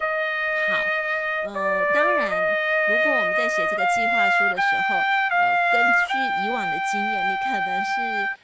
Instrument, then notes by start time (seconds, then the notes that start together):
trumpet
0.00 D#5
1.54 D5
2.29 D#5
3.78 F5
4.56 G5
5.30 F5
6.08 G5